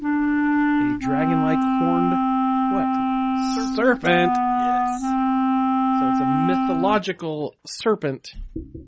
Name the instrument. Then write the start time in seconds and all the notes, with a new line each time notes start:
clarinet
0.00 D4
0.98 C4
4.01 B3
4.98 C4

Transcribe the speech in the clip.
A dragon-like horned what? Serpent. Yes. So it's a mythological serpent.